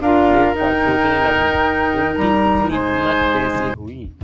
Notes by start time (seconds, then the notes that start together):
0.00 D4 F4 A#4 F5
0.54 D#4 G5
2.15 G3 A#5
2.69 G#3 C5 G#5